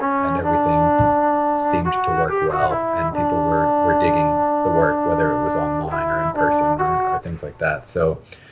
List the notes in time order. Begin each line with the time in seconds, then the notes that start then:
0.00 C#4
0.43 D4
1.84 F#4
2.29 G4
2.51 F#4
2.71 E4
3.13 D4
5.91 E4
6.34 D4
6.78 F#4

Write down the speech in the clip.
and everything seemed to work well, and people were were digging the work, whether it was online or in person or, or things like that. So,